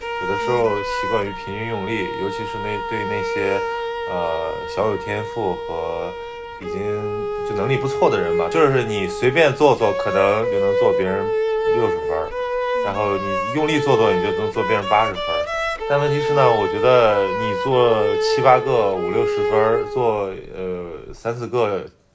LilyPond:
\new Staff \with { instrumentName = "violin" } { \time 4/4 \tempo 4 = 95 ais'4 b'4 ais'2~ | ais'1~ | ais'2~ ais'8 gis'4.~ | gis'2.~ gis'8 cis''8~ |
cis''8 b'4 a'2 b'8~ | b'8 cis''4 a'4. b'8 cis''8 | d''8 e''8 a'2 b'4 | a'2 gis'2 | }